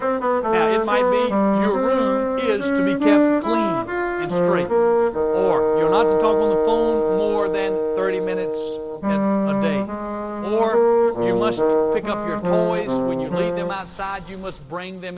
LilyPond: \new Staff \with { instrumentName = "bassoon" } { \time 4/4 \tempo 4 = 140 c'8 b8 a4 b4 g4 | c'2 cis'4 d'4 | e'4 f'4 f4 ais4 | dis1~ |
dis1~ | dis4 g2 gis4~ | gis4 ais4 ais,4 dis4 | gis4 f4 c4 f4 | }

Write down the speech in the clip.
Now, it might be your room is to be kept clean and straight. Or you're not to talk on the phone more than 30 minutes a day. Or you must pick up your toys when you leave them outside, you must bring them